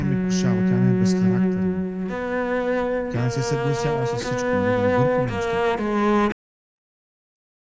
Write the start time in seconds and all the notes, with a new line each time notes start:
0.01 F#3
2.09 B3
3.16 A#3
4.23 B3
5.29 A#3
5.78 G#3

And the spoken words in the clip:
е мекушава, тя не е безхарактерна. Тя не се съгласява с всичко, нали? да не бъркаме нещата.